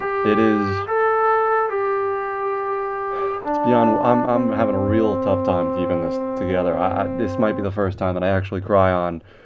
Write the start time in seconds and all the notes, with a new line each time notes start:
0.00 G4
0.86 A4
1.69 G4
3.44 D4
4.29 C4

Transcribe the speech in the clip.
it is it's beyond. I'm I'm having a real tough time keeping this together. I, I this might be the first time that I actually cry on